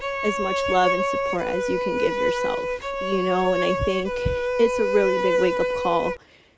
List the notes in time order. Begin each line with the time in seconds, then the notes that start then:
0.00 C#5
1.38 B4
2.81 C#5
4.05 B4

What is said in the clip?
as much love and support as you can give yourself, you know, and I think it's a really big wake up call